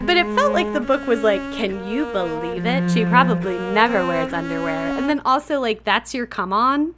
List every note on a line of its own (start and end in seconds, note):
0.00 0.82 G#3
0.82 1.68 C#4
1.71 2.56 A#3
2.56 3.42 F3
3.44 3.86 A#3
3.86 4.29 C4
4.30 5.12 C#4